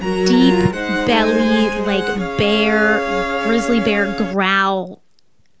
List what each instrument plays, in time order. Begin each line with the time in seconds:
0.00 cello F#3, viola F#4, violin A#4 A#5
0.38 viola F4
0.70 cello G#3, viola D#4, violin C5 F#5
1.08 violin G#5
1.48 viola G#4
1.84 violin F#5
2.17 cello C#4, violin C#5 F5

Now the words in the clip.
deep belly, like bear, grizzly bear growl